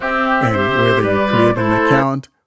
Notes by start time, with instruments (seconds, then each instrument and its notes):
0.00 bassoon C4, clarinet C4, oboe G4, flute E5
0.52 clarinet G4, oboe C5
1.02 bassoon G3, oboe B4, flute D5
1.29 clarinet F4
1.55 bassoon A3, clarinet E4, oboe A4, flute C5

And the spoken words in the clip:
And whether you create an account